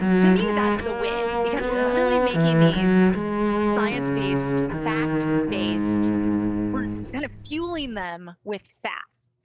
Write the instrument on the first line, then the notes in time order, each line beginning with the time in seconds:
cello
0.00 F#3
0.40 G#3
0.79 A#3
1.60 B3
2.34 E3
2.74 F#3
3.13 G#3
3.91 C#3
4.71 D#3
5.47 G#2